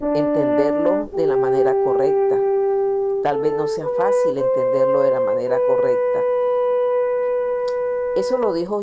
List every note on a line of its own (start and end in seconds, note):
0.00 1.09 D4
1.12 3.30 G4
3.30 3.82 A4
3.82 4.36 B4
4.36 5.45 C5
5.45 8.73 B4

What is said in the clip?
entenderlo de la manera correcta. Tal vez no sea fácil entenderlo de la manera correcta. Eso lo dijo